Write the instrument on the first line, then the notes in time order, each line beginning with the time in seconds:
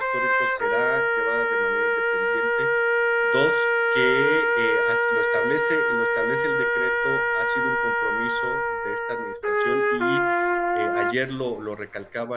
trumpet
0.00 C5
0.60 A#4
9.43 G#4
9.99 F4